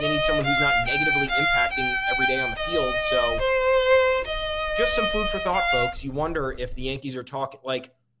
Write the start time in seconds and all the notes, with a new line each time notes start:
0.00 D#5
0.43 F5
0.85 G5
1.28 F5
1.70 G5
2.56 D#5
3.39 C5
4.24 D#5
5.53 F5